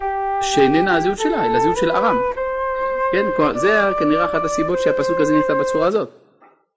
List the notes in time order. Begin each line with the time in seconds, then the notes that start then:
0.00 G4
1.18 A4
1.74 B4
2.35 C5
3.53 D5
4.72 C5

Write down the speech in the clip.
שאיננה הזהות שלה, אלא זהות של ארם. כן, כלומר, זה כנראה אחת הסיבות שהפסוק הזה נכתב בצורה הזאת.